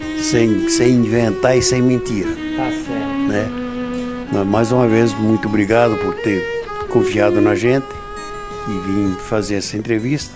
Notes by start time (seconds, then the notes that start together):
0.00 D#4
0.46 E4
0.97 F#4
2.23 E4
2.35 D#4
2.85 C#4
3.34 B3
4.26 C#4
5.72 G#4
6.17 A#4
6.66 G#4
6.88 F#4
7.13 F4
7.65 G#4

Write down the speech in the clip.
Sem, sem inventar e sem mentira, Tá certo. né? Mas, mais uma vez, muito obrigado por ter confiado na gente e vim fazer essa entrevista